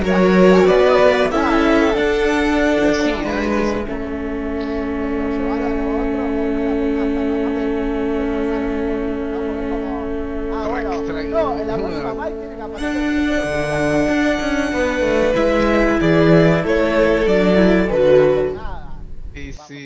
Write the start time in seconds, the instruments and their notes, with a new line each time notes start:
0.00 cello F#3, viola F#4, violin A#4 C#5
0.66 cello B3, violin B4 D5
1.31 cello C#4, viola E4, violin A4 E5
1.93 viola D4, cello D4, violin F#5
3.21 cello G#3, violin B4 E5
3.86 cello A3, viola C#4, violin A4
12.77 cello D4, viola D4, violin F#5
13.44 cello D3
14.07 cello D4
14.40 cello C#4
14.72 cello B3, violin B4
15.00 cello A3
15.34 cello G#3, viola E4, violin E5
16.00 cello E3, violin G#4 D5
16.61 cello A3, violin A4 C#5
17.26 cello F#3, viola D4, violin D5
17.55 viola E4
17.89 cello D3, viola F#4, violin B4